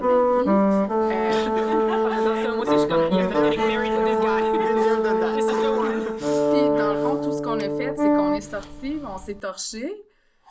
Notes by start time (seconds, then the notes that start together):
0.00 B3
0.45 G3
0.88 A3
2.65 D3
2.88 E3
3.09 F#3
3.32 D3
3.56 A3
6.19 D3
7.96 D4